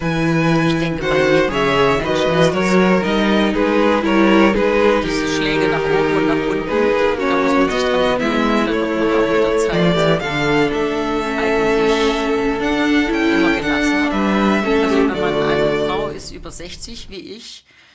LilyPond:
<<
  \new Staff \with { instrumentName = "violin" } { \time 4/4 \tempo 4 = 119 gis''2 fis''4 e''4 | dis''4 cis''4 dis''4 b'4 | cis''4 b'4 ais'2~ | ais'4~ ais'16 b'4 cis''4 dis''8.~ |
dis''16 e''4 cis''2 d''8.~ | d''16 f''4 e''2~ e''8.~ | e''4 fis''4 g''4 fis''4 | e''2 d''2 | }
  \new Staff \with { instrumentName = "violin" } { \time 4/4 b'2 c''4 cis''4 | b'4 ais'2 gis'4 | ais'4 gis'4 g'2~ | g'4~ g'16 gis'4 fis'4.~ fis'16~ |
fis'16 e'2. f'8 g'16~ | g'16 a'2.~ a'8.~ | a'1 | b'4 a'8 g'8 fis'2 | }
  \new Staff \with { instrumentName = "viola" } { \time 4/4 e'2 fis'4 gis'4 | fis'2 dis'2 | e'4 dis'2.~ | dis'2~ dis'16 cis'4 b8.~ |
b4~ b16 a2~ a8.~ | a16 d'2 cis'4.~ cis'16~ | cis'4 d'4 e'4 d'4~ | d'4 cis'4 a2 | }
  \new Staff \with { instrumentName = "cello" } { \time 4/4 e2 dis4 cis4 | dis8 e8 fis4 g4 gis4 | g4 gis4 dis2~ | dis4~ dis16 gis8 ais4. b8.~ |
b16 gis4 a2 f8 e16~ | e16 d4 a2~ a8.~ | a4 d'4 cis'4 d'4 | g4 a4 d2 | }
>>